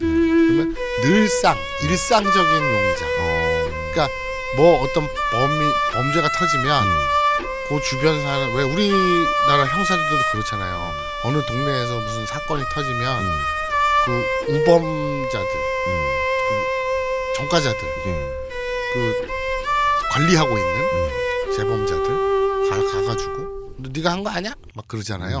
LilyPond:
\new Staff \with { instrumentName = "viola" } { \time 4/4 \tempo 4 = 81 e'4 b'4 cis''4 d''8 c''8 | b'4 c''2 d''4 | e''4 d''4 c''2 | d''4 dis''4 d''2~ |
d''4 dis''4. d''8 c''8 ais'8 | c''1~ | c''4 b'4 c''8 d''8 e''8 c''8~ | c''8 b'8 g'2. | }